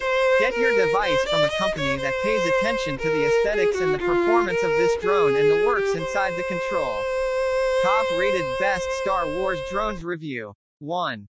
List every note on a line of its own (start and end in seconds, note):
0.00 0.50 C5
0.50 1.00 A#4
1.02 1.25 C5
1.25 1.49 D5
1.49 1.74 D#5
1.77 1.97 C#5
1.97 2.97 C5
2.98 3.48 A#4
3.52 3.74 G#4
3.74 3.99 F#4
4.00 4.48 F4
4.48 4.98 A#4
5.01 5.75 G#4
5.75 5.98 G4
5.98 9.98 C5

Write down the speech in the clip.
Get your device from a company that pays attention to the aesthetics and the performance of this drone and the works inside the control. Top rated Best Star Wars Drones Review 1.